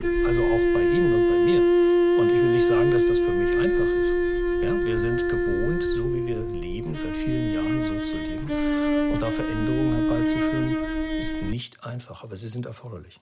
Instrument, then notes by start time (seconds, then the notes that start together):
viola
0.02 F4
6.92 D#4
8.48 D4
9.22 D#4